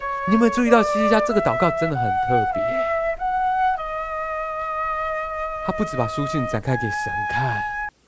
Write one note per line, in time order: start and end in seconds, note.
0.00 0.63 C#5
0.65 1.28 D5
1.28 1.91 E5
1.92 2.52 F#5
2.52 3.15 E5
3.18 3.76 F#5
3.76 6.61 D#5
6.65 7.89 G#5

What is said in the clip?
你有没有注意到西西家这个祷告真的很特别？他不止把书信展开给神看，